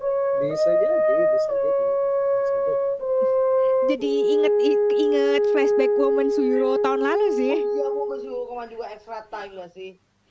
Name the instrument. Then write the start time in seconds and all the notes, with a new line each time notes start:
horn
0.00 C#5
0.50 D#5
1.49 C#5
2.99 C5
4.00 G#4